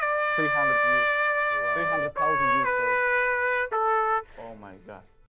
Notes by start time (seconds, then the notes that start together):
0.00 D5
2.16 C#5
2.64 B4
3.71 A4